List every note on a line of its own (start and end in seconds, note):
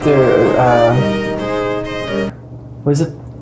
0.00 0.22 C4
0.00 2.04 D#4
0.00 0.46 G4
0.00 0.67 C5
0.24 0.44 A#3
0.44 0.91 G#3
0.44 0.93 G#4
0.67 0.90 D5
0.90 1.37 G3
0.90 1.39 A#4
0.90 1.36 D#5
1.37 2.07 G#3
1.37 1.85 G#4
1.37 1.83 C5
1.84 2.08 C5
1.84 2.30 D#5
2.04 2.30 G3
2.04 2.27 C#4
2.04 2.30 A#4